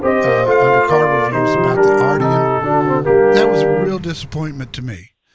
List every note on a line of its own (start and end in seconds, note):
0.00 0.25 C4
0.00 0.45 G4
0.00 0.87 C5
0.00 0.48 D#5
0.25 0.46 A#3
0.45 0.89 A3
0.45 1.32 F4
0.45 0.89 F5
0.87 1.32 A#3
0.87 1.08 A#4
0.87 1.31 D5
1.10 1.31 A4
1.31 1.53 D#3
1.31 1.74 D#4
1.31 2.63 G4
1.31 1.75 C5
1.55 1.76 F3
1.74 2.17 G3
1.74 2.18 D4
1.74 2.19 A#4
2.17 2.60 C3
2.17 2.63 D#4
2.17 3.05 A4
2.61 3.04 D3
2.61 2.85 D4
2.61 3.06 F#4
2.85 3.03 C4
3.03 3.95 G3
3.03 3.90 A#3
3.03 3.94 D4
3.03 3.91 G4